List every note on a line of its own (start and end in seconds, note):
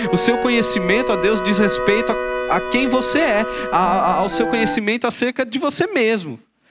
0.00 0.48 A#3
0.00 3.81 F#4
0.00 0.49 C#5
0.00 0.51 F#5
0.49 3.80 B3
0.49 4.77 B4
0.49 3.84 D#5
3.80 4.04 G3
3.80 4.28 B3
3.80 4.29 E5
4.06 4.29 F#3
4.28 4.76 E3
4.28 4.52 E4
4.28 4.77 G5
4.53 4.77 D4